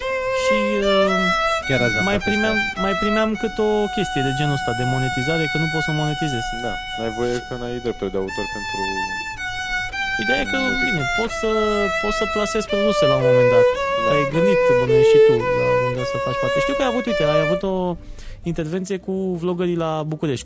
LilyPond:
\new Staff \with { instrumentName = "violin" } { \time 4/4 \tempo 4 = 109 c''4. d''8 e''4 fis''4 | g''4 e''4 fis''2~ | fis''1~ | fis''2. a''4~ |
a''4 fis''4 g''4 fis''4 | f''8 e''2~ e''8 d''4 | b'4 cis''4 b'4 a'4 | b'4 cis''2 d''4 | }